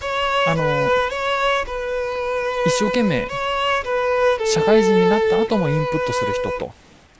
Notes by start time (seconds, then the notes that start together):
0.01 C#5
0.55 B4
1.10 C#5
1.66 B4
3.29 C#5
3.84 B4
4.38 A4
5.49 B4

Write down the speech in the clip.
あの一生懸命社会人になった後もインプットする人と。